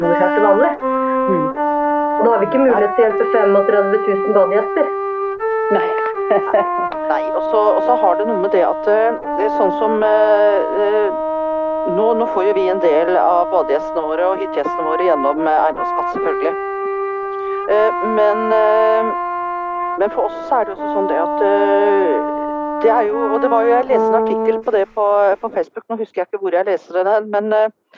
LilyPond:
\new Staff \with { instrumentName = "trombone" } { \time 4/4 \tempo 4 = 78 d'4 c'4 d'4 e'8 fis'8 | g'2. a'4 | g'8 f'8 dis'2. | d'4 dis'2.~ |
dis'2. f'4 | dis'8 f'8 g'2 f'4~ | f'2 e'4 d'4~ | d'2 cis'4 a4 | }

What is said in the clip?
bor her til vanlig. Mm. Og da har vi ikke mulighet til å hjelpe 35 000 badegjester. Nei. Nei, og så har det noe med det at eh, det er sånn som nå, nå, får jo vi en del av badegjestene våre og hyttegjestene våre gjennom eh, eiendomsskatt, selvfølgelig. Eh, men, eh, men, for oss er det også sånn det at det er jo, og det var jo, Jeg leste en artikkel på det på, på Facebook, nå husker jeg ikke hvor jeg leste den, men